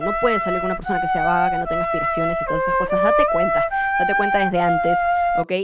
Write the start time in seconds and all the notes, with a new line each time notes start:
0.00 E5
0.83 F#5
1.64 E5
2.47 C5
2.89 D5
3.27 E5
3.70 G5
4.52 F5